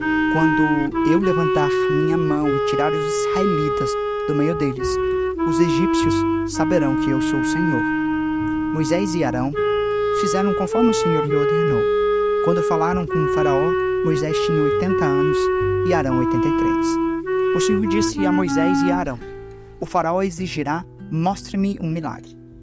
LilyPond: \new Staff \with { instrumentName = "clarinet" } { \time 4/4 \tempo 4 = 101 dis'4. e'8 fis'2 | gis'1 | fis'4 e'2 dis'4~ | dis'1 |
gis'2 a'4 gis'4~ | gis'2 fis'2 | gis'4 fis'2 e'4~ | e'4 fis'4 e'8 d'8 cis'4 | }